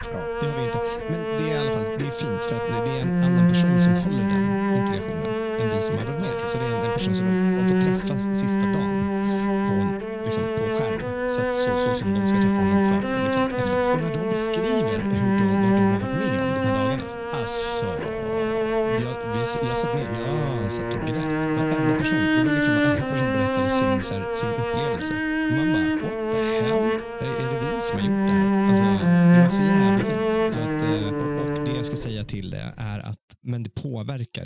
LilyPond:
\new Staff \with { instrumentName = "cello" } { \time 4/4 \tempo 4 = 60 ais4 a4 ais4 f4 | g4 a4 ais4 fis4 | g2 a4 b4 | g4 c'8 b8 a4 g4 |
c'4 ais4 a4 ais4 | ais,4 dis4 dis'8 d'8 c'4 | ais4 dis'4 a4 ais4 | g4 f8 g8 a8 dis8 d4 | }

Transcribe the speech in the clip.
Ja. Det har vi inte. Men det är i alla fall det är fint för att det är en annan person som håller den den integrationen än vi som har varit med. Okej. Så det är en, en person som de, de får träffa sista dagen på, en, liksom, på skärm. Så, att, så, så som de ska träffa honom för, liksom, efter. Mm. Och när de beskriver hur de, vad de har varit med om de här dagarna. Alltså, jag, vi, jag satt med, jag satt och grät. Varenda person, det var liksom varenda person berättade sin, här, sin upplevelse. Man bara, what the hell? Är det vi som har gjort det här? Alltså, det var så jävla fint. Så att, eh, och, det jag ska säga till det är att, men det påverkar